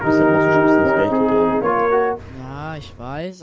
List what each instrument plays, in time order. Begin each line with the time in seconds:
0.00 tuba D#3, trombone D#4, horn G4, trumpet A#4
0.53 tuba D#4
0.83 tuba C#4
1.09 tuba C4, horn G#4, trumpet G#4
1.61 tuba A#3, trombone F4, trumpet C#5
1.67 horn A#4
1.91 trombone F#4